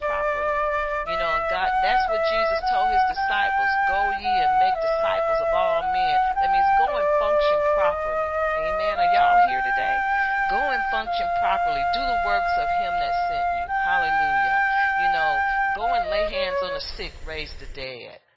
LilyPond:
\new Staff \with { instrumentName = "flute" } { \time 4/4 \tempo 4 = 114 d''2 e''4 fis''4 | e''4 fis''4 g''2 | fis''4 e''2 fis''4 | g''4 d''2 dis''4~ |
dis''4 f''4 g''2~ | g''4 f''2.~ | f''2 g''2~ | g''2 f''8 dis''8 cis''4 | }